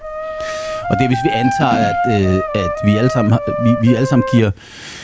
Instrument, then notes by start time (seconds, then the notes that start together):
flute
0.00 D#5
0.82 F5
1.11 G5
1.64 F5
2.21 D#5
2.48 D5
2.74 D#5
3.29 D5
3.85 C5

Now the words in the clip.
og det er, hvis vi antager, at, øh, at vi, alle sammen, vi, vi alle sammen giver